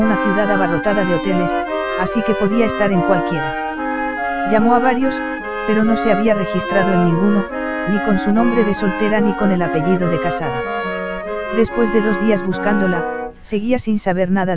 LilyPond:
<<
  \new Staff \with { instrumentName = "flute" } { \time 4/4 \tempo 4 = 144 c''4 g''2 f''4 | dis''4 d''4 dis''4 f''4 | g''4 gis''4 f''4 fis''4 | gis''2 f''4 dis''4 |
f''4 cis''4 dis''4 f''8 fis''8 | gis''2 fis''4 f''4 | dis''8 f''8 fis''8 f''8 dis''2 | cis''2 ais'4 b'4 | }
  \new Staff \with { instrumentName = "oboe" } { \time 4/4 g'2 c''4. b'8 | c''4 b'4 c''4 ais'4~ | ais'4 gis'2 ais'4 | gis'4 c''4 cis''4 c''4~ |
c''4 ais'4 gis'2 | cis''4 c''4 ais'4 gis'8 ais'8 | c''4 cis''2 c''4 | gis'2 fis'2 | }
  \new Staff \with { instrumentName = "clarinet" } { \time 4/4 dis'4 d'4 dis'4 f'4 | g'2. f'4 | dis'2 cis'2 | dis'4 gis'2. |
f'2 dis'4 cis'8 dis'8 | f'4 dis'4 cis'8 dis'8 f'8 fis'8 | gis'4 ais'2 gis'8 fis'8 | f'2 cis'4 b4 | }
  \new Staff \with { instrumentName = "bassoon" } { \time 4/4 c'4 b4 c'4 d'4 | dis'8 f'8 g'4 c'4 d'4 | dis'4 c'4 cis'4 ais4 | c'4 gis4 cis'4 gis4 |
a4 ais4 c'4 cis'4 | f8 fis8 gis4 ais8 c'8 cis'4 | c'4 ais8 gis8 fis4 gis4 | cis2 fis4 dis4 | }
>>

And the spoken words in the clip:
una ciudad abarrotada de hoteles, así que podía estar en cualquiera. Llamó a varios, pero no se había registrado en ninguno, ni con su nombre de soltera ni con el apellido de casada. Después de dos días buscándola, seguía sin saber nada